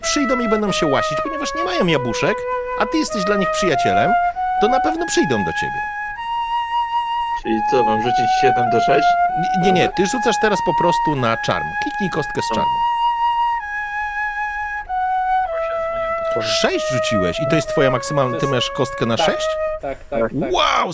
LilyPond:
\new Staff \with { instrumentName = "flute" } { \time 4/4 \tempo 4 = 97 e''4 dis''4 cis''4 b'4~ | b'4 dis''4 f''4 fis''4 | gis''2 ais''2 | gis''4 fis''4 f''4 fis''4 |
gis''4 ais''4 gis''2 | ais''2 gis''2 | fis''4 e''2 dis''4 | e''8 dis''8 cis''2 dis''4 | }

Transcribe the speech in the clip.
przyjdą i będą się łasić, ponieważ nie mają jabłuszek, a ty jesteś dla nich przyjacielem, to na pewno przyjdą do ciebie. Czyli co, mam rzucić 7 do 6? Nie, nie, nie, ty rzucasz teraz po prostu na czarm. Kliknij kostkę z czarmu. Sześć rzuciłeś i to jest twoja maksymalna, ty masz kostkę na Tak. sześć? Tak, tak, tak. Wow,